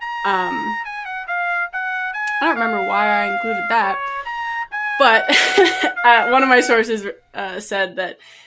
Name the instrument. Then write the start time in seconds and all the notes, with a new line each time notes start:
trumpet
0.00 A#5
0.85 G#5
1.05 F#5
1.27 F5
1.72 F#5
2.13 G#5
2.55 F5
3.81 C#5
4.25 A#5
4.70 G#5
5.11 F#5
5.95 F5
6.38 F#5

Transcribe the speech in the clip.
Um, I don't remember why I included that. But uh, one of my sources uh, said that